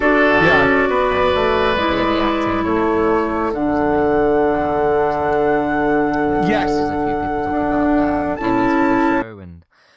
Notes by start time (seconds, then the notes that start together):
0.00 D4 F#4 A4 D5
0.47 C#4
0.89 B3 B4
1.35 A3
1.75 G#3 E4
2.63 A3 A4 C#5
3.52 D3 D4 F#5
7.50 D4
8.36 C#4 E4 A5